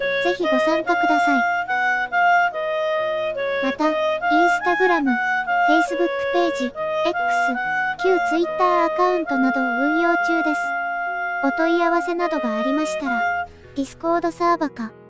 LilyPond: \new Staff \with { instrumentName = "clarinet" } { \time 4/4 \tempo 4 = 143 cis''4 dis''4 f''2 | fis''4 f''4 dis''2 | cis''4 dis''4 f''4 gis''4 | fis''4 f''4 cis''2 |
dis''4 f''4 fis''4 f''4 | dis''2 f''2~ | f''1~ | f''4 dis''2 f''4 | }